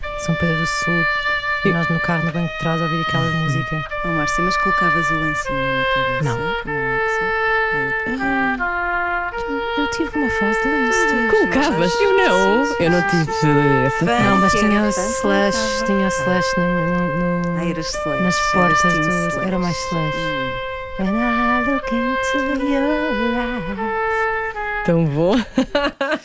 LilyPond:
\new Staff \with { instrumentName = "oboe" } { \time 4/4 \tempo 4 = 77 d''2. dis''4~ | dis''4 d''2 c''4 | ais'8 a'2 g'8 f'4 | ais'4 a'2 ais'4~ |
ais'8 g'8 a'4 d''4 c''4~ | c''2. d''4~ | d''4 c''2 d''4 | c''4 b'4. a'4 gis'8 | }